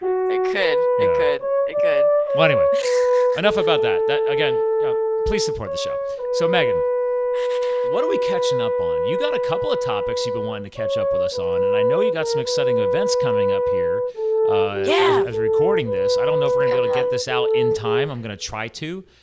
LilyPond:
\new Staff \with { instrumentName = "horn" } { \time 4/4 \tempo 4 = 106 fis'4 b'4. cis''8 d''4 | cis''4 b'4 a'2~ | a'2 cis''4 b'4~ | b'1~ |
b'2. cis''4 | b'4. ais'8 b'2~ | b'4 a'4 g'4 a'4 | b'2~ b'8 a'4 gis'8 | }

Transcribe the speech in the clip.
it could. It could. It could. Well, anyway, enough about that. That again, you know, please support the show. So, Megan, what are we catching up on? You got a couple of topics you've been wanting to catch up with us on, and I know you got some exciting events coming up here. Uh, Yeah. as, as recording this, I don't know if we're gonna be able to get this out in time. I'm gonna try to.